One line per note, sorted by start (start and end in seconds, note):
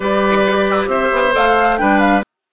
0.00 0.87 G3
0.00 1.32 G4
0.00 0.88 B4
0.00 0.88 D5
0.87 1.09 C4
0.87 1.79 C5
0.87 1.33 E5
1.12 1.34 B3
1.32 1.81 A3
1.32 1.77 A4
1.32 1.77 F5
1.77 2.23 G3
1.77 2.22 D4
1.77 2.23 B4
1.77 1.99 G5
1.99 2.22 F5